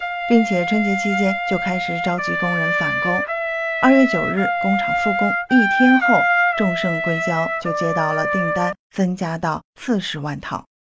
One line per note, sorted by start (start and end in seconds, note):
0.00 2.17 F5
2.17 3.26 D5
3.27 4.36 E5
4.36 5.45 F5
5.48 6.00 G5
6.00 6.53 F5
6.53 7.62 E5
7.64 8.73 D5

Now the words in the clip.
并且春节期间就开始召集工人返工。二月九日工厂复工一天后，众盛硅胶就接到了订单，增加到四十万套。